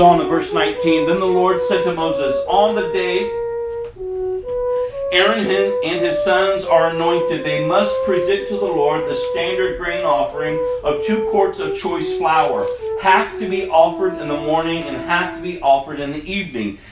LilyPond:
\new Staff \with { instrumentName = "horn" } { \time 4/4 \tempo 4 = 122 fis'4 gis'8 b'4 ais'8 b'4 | cis''4 ais'2. | fis'4 b'4 cis''4 b'4 | d''4. c''8 b'4 c''4~ |
c''4 b'2. | d''4 b'4 a'4. g'8 | fis'4 b'4 a'8 g'8 fis'4 | e'1 | }